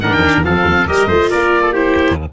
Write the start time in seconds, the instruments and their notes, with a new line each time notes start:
0.00 tuba D#3, viola D4, trumpet A#4, oboe G5
0.43 tuba F3, viola C4, trumpet A4, oboe F5
0.86 tuba G3, viola G4, trumpet A#4, oboe D#5
1.07 tuba A3, viola F4, trumpet C5
1.29 tuba A#3, trumpet A#4, oboe D5
1.62 trumpet A4
1.72 viola E4, trumpet G4, oboe C5